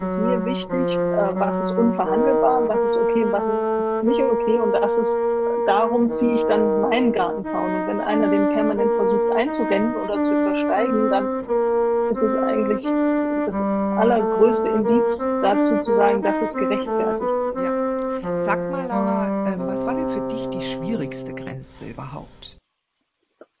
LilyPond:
\new Staff \with { instrumentName = "bassoon" } { \time 4/4 \tempo 4 = 89 fis4 f4 fis4 dis4 | ais4 a4 ais2~ | ais4 dis2 dis'4 | d'4 ais4 dis'4 d'4 |
c'4 ais4 c'4 d'4 | g4 a4 ais8 c'8 d'8 ais8 | dis'8 c'8 a8 b8 c'4 f4 | g4 c2. | }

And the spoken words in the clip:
ist mir wichtig, äh, was ist unverhandelbar, was ist okay, was ist nicht okay. Und das ist, darum ziehe ich dann meinen Gartenzaun. Und wenn einer den permanent versucht einzurennen oder zu übersteigen, dann ist es eigentlich das allergrößte Indiz dazu zu sagen, das ist gerechtfertigt. Ja. Sag mal, Laura, ähm, was war denn für dich die schwierigste Grenze überhaupt?